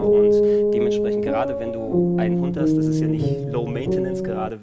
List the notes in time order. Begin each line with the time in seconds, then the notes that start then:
0.00 G#3
1.26 C#4
1.91 F3
2.55 D#3
3.20 C#3
3.86 F#3